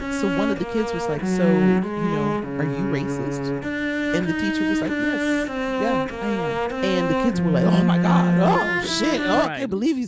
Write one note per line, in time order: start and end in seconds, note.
0.00 0.56 C#4
0.56 1.17 A#3
1.21 1.82 F#3
1.83 2.42 G#3
2.42 3.62 C#3
3.62 4.23 D4
4.24 4.85 D#4
4.88 5.47 D4
5.47 6.08 C4
6.09 6.70 A#3
6.70 7.31 C4
7.32 8.53 F3
8.53 8.84 F4
8.87 9.17 E4
9.17 9.46 D4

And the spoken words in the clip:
So one of the kids was like, So, you know, are you racist? And the teacher was like, Yes, yeah, I am. And the kids were like, Oh my God, oh shit, oh, I can't believe he